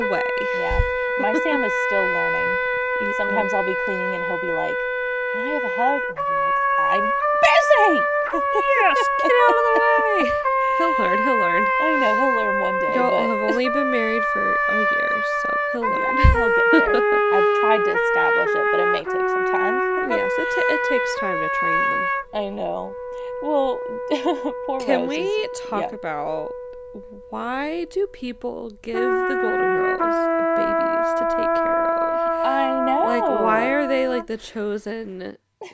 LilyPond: \new Staff \with { instrumentName = "trumpet" } { \time 4/4 \tempo 4 = 56 b'1~ | b'4.~ b'16 cis''4 d''4 cis''16~ | cis''8. d''4 c''2~ c''16~ | c''8. d''2 c''8 ais'8 gis'16~ |
gis'8. ais'8 gis'8 fis'4 b'4 cis''16~ | cis''8. b'2.~ b'16~ | b'2. fis'4 | e'1 | }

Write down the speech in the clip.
way. Yeah, my Sam is still learning. Y- oh. Sometimes I'll be cleaning and he'll be like, "Can I have a hug?" And I'll be like, "I'm busy." Yes, get out of the way. He'll learn. He'll learn. I know he'll learn one day, Y'all but have only been married for a year, so he'll yeah, learn. he'll get there. I've tried to establish it, but it may take some time. yes, it, ta it takes time to train them. I know. Well, poor Can Rose we is- talk yeah. about why do people give the Golden Girls babies to take care of? I know. Like, why are they like the chosen